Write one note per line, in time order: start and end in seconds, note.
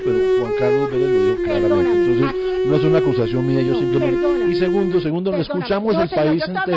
0.00 0.44 F#4
0.44 0.91 G#4
0.91 1.36 F#4
1.36 2.28 F4
2.29 3.21 F#4
3.21 5.06 F4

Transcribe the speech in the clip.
pero no. Juan Carlos Vélez lo dijo claramente. Entonces, aquí- no es una acusación mía, yo No, simplemente... Y segundo, segundo, lo escuchamos el señor, país yo estoy entero.